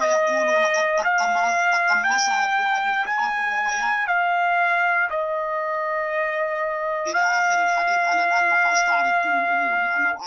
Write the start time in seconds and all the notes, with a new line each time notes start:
0.00 D#5
1.04 F5
2.03 G5
3.06 G#5
4.07 F5
5.10 D#5
7.13 F5